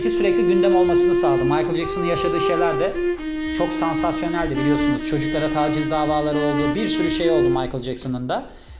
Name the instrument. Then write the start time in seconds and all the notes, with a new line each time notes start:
viola
0.00 F4
1.79 G4
2.94 F4
3.18 D#4
4.53 D4
4.98 D#4
6.32 D4
6.76 D#4
7.22 F4